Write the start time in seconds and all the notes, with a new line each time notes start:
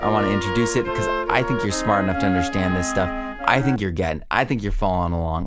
0.00 A#2 F4 A#4 D5
0.41 A#3 C#5
0.84 A3 C5
1.26 A#3 A#4 C#5
1.67 C4 D#4 G#4 D#5
2.08 C#4 F5
2.51 G#3 C4 D#5
3.36 C#4 F5
3.54 D#4 F#5